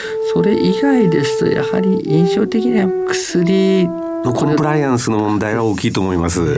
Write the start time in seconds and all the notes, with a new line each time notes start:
0.00 A4
2.05 G4
2.42 F#4
3.28 E4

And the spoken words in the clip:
それ以外ですとやはり印象的には薬のコンプライアンスの問題は大きいと思います。